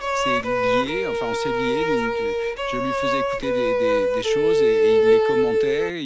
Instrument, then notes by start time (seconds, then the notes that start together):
violin
0.00 C#5
0.43 B4
0.87 A#4
2.56 C#5
3.42 B4
4.23 A4